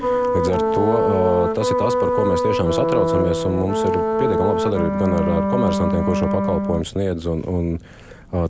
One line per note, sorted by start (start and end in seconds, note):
0.00 0.50 B3
0.50 1.56 A3
1.57 2.62 B3
2.62 3.67 E3
3.67 4.72 A3
4.73 6.82 G3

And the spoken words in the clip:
Līdz ar to tas ir tas, par ko mēs tiešām satraucamies. Mums ir pietiekami laba sadarbība gan ar, ar komersantiem, kurš šo pakalpojumu sniedz, un, un